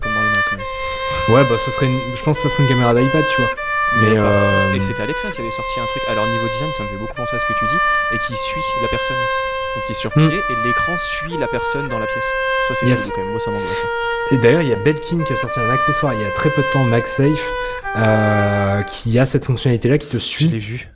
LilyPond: \new Staff \with { instrumentName = "oboe" } { \time 4/4 \tempo 4 = 101 d''4 c''2. | b'4 c''4 d''4 c''4 | b'4 c''2. | d''2 c''2~ |
c''4 d''2 ais'4 | c''2 ais'2~ | ais'4. c''8 d''4 c''4~ | c''4 b'4 g'2 | }